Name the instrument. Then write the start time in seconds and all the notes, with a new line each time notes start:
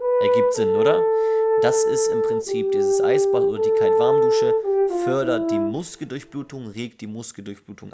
horn
0.00 B4
0.54 A4
2.46 G4
3.55 A4
4.63 G4
4.89 F4
5.21 E4